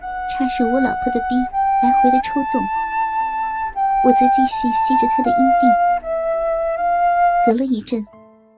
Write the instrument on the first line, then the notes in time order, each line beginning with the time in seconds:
flute
0.00 F#5
1.51 G5
2.22 A5
3.74 G5
4.50 A5
5.24 F5
6.02 E5
6.76 F5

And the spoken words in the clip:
插入我老婆的逼，来回的抽动。我则继续吸着他的阴蒂。隔了一阵，